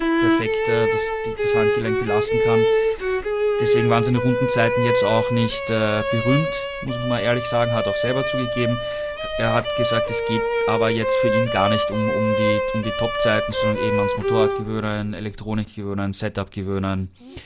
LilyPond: \new Staff \with { instrumentName = "violin" } { \time 4/4 \tempo 4 = 131 e'4 a'2 gis'4 | fis'8 gis'8 a'4. fis'8 gis'4~ | gis'4 b'2. | cis''2. d''4~ |
d''1 | dis''4 d''4 ais'2 | c''4 d''4 c''2 | d''4. c''8 b'4 g'4 | }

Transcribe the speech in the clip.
perfekt äh, das, die, das Handgelenk belasten kann. Deswegen waren seine Rundenzeiten jetzt auch nicht äh, berühmt, muss man mal ehrlich sagen, hat auch selber zugegeben. Er hat gesagt, es geht aber jetzt für ihn gar nicht um, um die, um die Top-Zeiten, sondern eben ans Motorrad gewöhnen, Elektronik gewöhnen, Setup gewöhnen